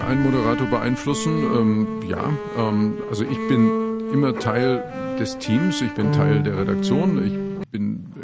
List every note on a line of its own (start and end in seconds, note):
0.00 1.07 D4
1.07 2.16 A3
2.18 3.27 G#3
3.28 4.37 A3
4.40 4.89 B3
4.89 5.43 C4
5.43 5.98 D4
6.01 6.56 D3
6.57 7.64 G3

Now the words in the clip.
ein Moderator beeinflussen. Ähm, ja, ähm, also ich bin immer Teil des Teams, ich bin Teil der Redaktion, ich bin